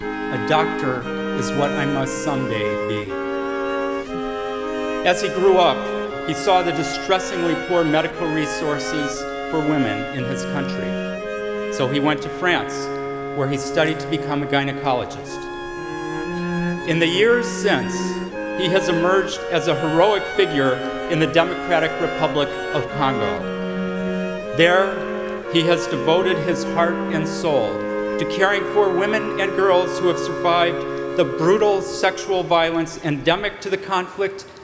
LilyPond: <<
  \new Staff \with { instrumentName = "violin" } { \time 4/4 \tempo 4 = 59 gis'4 dis''4 c''4 cis''4 | dis''2 f''4 fis''4 | gis''8 fis''8 f''4 dis''2 | f''2. gis''4~ |
gis''4 ais''4 gis''4 fis''4~ | fis''4 f''4 fis''8 f''8 dis''4~ | dis''4 cis''2 c''4 | cis''1 | }
  \new Staff \with { instrumentName = "clarinet" } { \time 4/4 dis'4 ais'4. gis'8 g'4 | gis'4 c''4 cis''2 | dis''4 cis''2 c''4 | cis''1~ |
cis''2 c''4 cis''4 | dis''4 cis''2. | c''4 ais'2 gis'4~ | gis'1 | }
  \new Staff \with { instrumentName = "clarinet" } { \time 4/4 c'4 dis'2 cis'4 | c'8 dis'8 gis'2 ais'4 | gis'2 ais'4 gis'4~ | gis'2. f'4~ |
f'4 fis'8 f'8 dis'4 ais'4 | gis'2 fis'8 gis'8 ais'4 | gis'8 fis'8 f'4 e'4 dis'4 | f'1 | }
  \new Staff \with { instrumentName = "cello" } { \time 4/4 gis4 g4 gis4 ais4 | c'4 gis4 cis'4 c'8 ais8 | c'4 cis'4 fis4 gis4 | cis2.~ cis8 dis8 |
f8 cis8 fis4 gis4 ais4 | c'4 cis'8 c'8 ais8 gis8 fis4 | gis4 ais8 gis8 g4 gis4 | cis1 | }
>>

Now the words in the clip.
a doctor is what I must someday be. As he grew up, he saw the distressingly poor medical resources for women in his country. So he went to France, where he studied to become a gynecologist. In the years since, he has emerged as a heroic figure in the Democratic Republic of Congo. There, he has devoted his heart and soul to caring for women and girls who have survived the brutal sexual violence endemic to the conflict